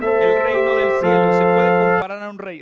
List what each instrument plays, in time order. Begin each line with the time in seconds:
0.00 tuba A3, trombone A4, horn C5, trumpet E5
0.53 trombone G4
1.01 tuba F3, trombone A4, trumpet F5